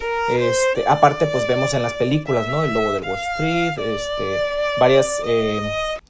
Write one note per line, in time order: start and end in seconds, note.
0.00 0.38 A#4
0.39 0.75 C5
0.75 2.25 D5
2.26 3.01 E5
3.02 3.77 F5
3.77 5.23 D5
5.23 5.98 D#5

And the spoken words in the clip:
Este, aparte, pues vemos en las películas, ¿no? El lobo del Wall Street, este, varias eh,